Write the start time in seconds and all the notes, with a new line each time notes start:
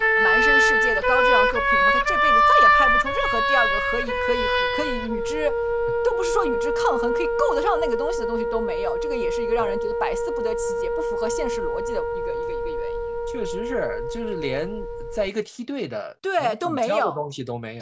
0.00 A4
1.02 B4
1.54 C#5
2.04 D5
3.05 C#5
4.07 B4
5.08 A#4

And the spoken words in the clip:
满身世界的高质量作品以后，他这辈子再也拍不出任何第二个可以可以和可以与之。都不是说与之抗衡，可以够得上那个东西的东西都没有，这个也是一个让人觉得百思不得其解、不符合现实逻辑的一个一个一个原因。确实是，就是连在一个梯队的对都没有东西都没有。